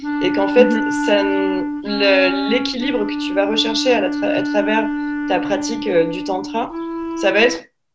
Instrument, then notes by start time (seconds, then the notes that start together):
clarinet
0.00 D4
1.83 C#4
2.77 D4
6.69 E4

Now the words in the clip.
et qu'en fait, mhm. l'équilibre que tu vas rechercher à, travers ta pratique euh, du tantra, ça va être